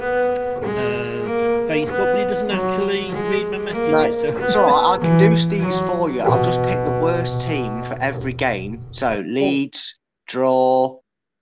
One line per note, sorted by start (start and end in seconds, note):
0.00 0.62 B3
0.65 1.26 G#3
1.26 1.89 A#3
1.89 2.51 B3
2.51 3.13 F#3
3.14 3.73 G#3
3.73 4.35 A#3
4.41 5.02 B3
5.02 5.62 E3
5.62 6.25 F#3
6.27 8.15 B2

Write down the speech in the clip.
uh, Facebook, but he doesn't actually read my messages. No, so it's all right. I can do Steve's for you. I've just picked the worst team for every game. So Leeds, draw,